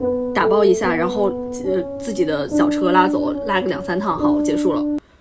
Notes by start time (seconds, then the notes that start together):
0.00 B3
0.40 A3
0.83 B3
1.64 C#4
2.50 D4
3.32 C#4
4.19 D4